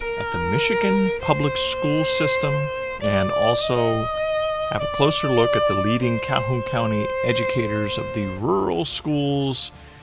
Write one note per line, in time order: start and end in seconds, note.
0.00 1.19 A#4
1.19 2.99 C5
3.01 3.59 D5
3.59 4.79 D#5
4.79 5.99 D5
6.00 8.40 C5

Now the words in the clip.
at the Michigan public school system and also have a closer look at the leading Calhoun County educators of the rural schools